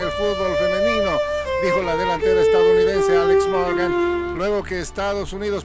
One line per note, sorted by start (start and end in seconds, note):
0.00 1.45 D5
1.45 1.81 C5
1.83 2.19 A#4
2.20 2.93 A4
2.93 3.66 G4
3.67 4.40 F4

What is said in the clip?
el fútbol femenino, dijo la delantera estadounidense Alex Morgan luego que Estados Unidos